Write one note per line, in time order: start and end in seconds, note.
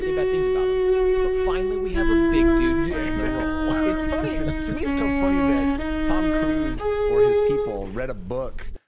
0.00 1.94 F#4
1.94 2.89 E4
2.89 4.83 D#4
4.83 5.78 C#4
5.78 6.75 D#4
6.79 7.76 G#4